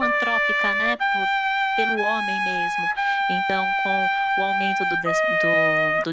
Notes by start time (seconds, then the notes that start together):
0.00 D5
0.99 G5
1.96 G#5
2.96 G5
5.05 D#5